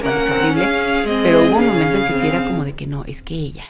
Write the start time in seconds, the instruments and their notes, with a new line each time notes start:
0.00 cello A#3, viola C#4, violin A#4 F#5
0.29 cello C4
0.52 cello C#4, violin G#4 F5
1.03 cello G#3, viola C4, violin D#5
1.56 cello C#3, viola C#4, violin F5
2.11 viola C4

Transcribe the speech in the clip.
cual es horrible, pero hubo un momento en que sí era como de que no, es que ella,